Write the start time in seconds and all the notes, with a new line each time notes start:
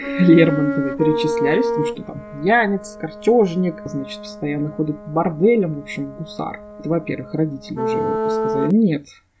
0.00 C#4
0.98 A#3
1.93 G#3
7.75 A3